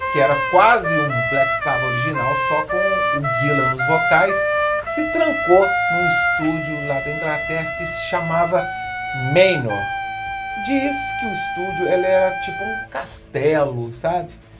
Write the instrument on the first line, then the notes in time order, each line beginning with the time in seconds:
trumpet
0.00 C5
0.83 D5
1.09 E5
1.60 D5
2.14 C5
2.68 D5
3.23 E5
3.77 F5
4.28 D5
4.85 E5
5.61 F5
6.40 E5
8.57 F#5
9.68 G5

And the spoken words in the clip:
Que era quase um Black Sabbath original, só com o Gillan nos vocais, se trancou num estúdio lá da Inglaterra que se chamava Manor. Diz que o estúdio ele era tipo um castelo, sabe?